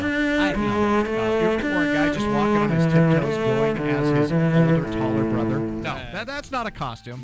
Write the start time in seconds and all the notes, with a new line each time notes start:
0.00 D4
0.55 G#3
1.05 A3
1.61 D4
2.16 G#3
2.69 E3
3.22 A3
3.77 D3
4.29 E3
4.82 A2